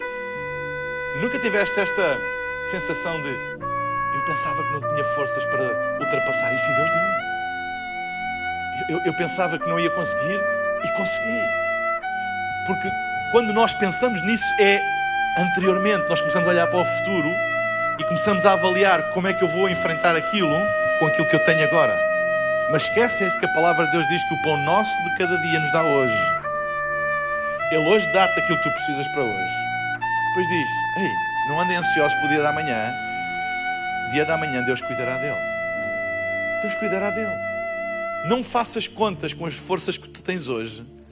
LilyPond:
\new Staff \with { instrumentName = "trumpet" } { \time 4/4 \tempo 4 = 50 b'2. cis''4 | d''4 e''4 fis''2 | d''4 e''4 fis''2 | g''4 d''4 e''4 dis''4 |
e''4 dis''2 e''8 fis''8 | g''4 fis''8 e''8 d''4 e''4 | fis''4 a''4. g''8 fis''4~ | fis''4 e''2. | }